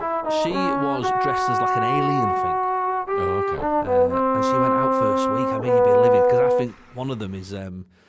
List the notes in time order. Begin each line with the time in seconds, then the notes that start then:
0.00 E4
0.24 D#4
0.52 C#4
1.02 F#4
3.07 G4
3.61 D4
3.85 B3
4.09 C4
5.63 B3